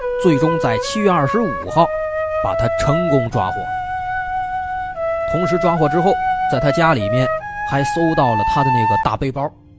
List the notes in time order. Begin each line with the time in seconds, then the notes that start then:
0.00 B4
0.82 C#5
1.66 D#5
2.44 E5
3.31 F#5
4.95 E5
5.75 F#5
6.53 E5
6.97 D#5
7.39 G#5
8.21 A5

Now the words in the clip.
最终在七月二十五号，把他成功抓获了。同时抓获之后，在他家里面还搜到了他的那个大背包，